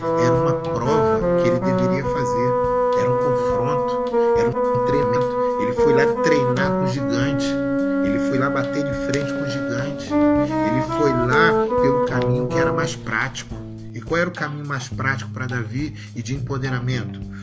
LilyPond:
\new Staff \with { instrumentName = "bassoon" } { \time 4/4 \tempo 4 = 149 e2 a4 f4 | fis4 b2.~ | b2~ b16 ais4 b8.~ | b2~ b16 ais4 b8.~ |
b16 fis4 cis'2~ cis'8.~ | cis'1~ | cis'4 d'4 dis'4 e'4 | a4 b4 b,4 e4 | }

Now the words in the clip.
era uma prova que ele deveria fazer, era um confronto, era um treinamento. Ele foi lá treinar com o gigante. Ele foi lá bater de frente com o gigante. Ele foi lá pelo caminho que era mais prático. E qual era o caminho mais prático para Davi e de empoderamento?